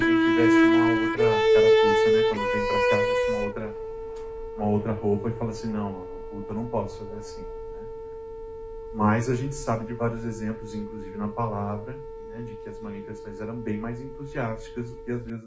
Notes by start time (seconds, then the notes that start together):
0.00 E4
1.17 A4
2.36 B4
3.52 A4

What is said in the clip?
gente veste uma outra carapuça, né? Quando vem para cá, veste uma outra, uma outra roupa e fala assim, não, no culto eu não posso fazer assim. Mas a gente sabe de vários exemplos, inclusive na palavra, né? de que as manifestações eram bem mais entusiásticas do que às vezes